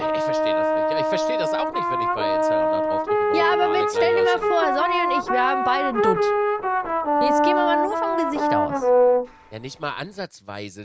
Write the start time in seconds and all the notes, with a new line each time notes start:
0.00 D#4
1.73 F4
2.19 D#4
3.06 G#4
3.94 A#4
4.41 G#4
4.60 F#4
4.79 F4
5.27 F#4
5.94 G#4
6.04 A4
6.15 G#4
6.62 F#4
6.85 E4
7.04 D4
7.89 E4
8.39 D4
8.69 C#4
8.79 B3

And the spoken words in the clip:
ver- ich verstehe das nicht. Ja, ich verstehe das auch nicht, wenn ich bei Instagram da drauf drücke. Warum Ja, aber jetzt stell dir mal vor, Sonja und ich, wir haben beide einen Dutt. Jetzt gehen wir mal nur vom Gesicht aus. Ja, nicht mal ansatzweise.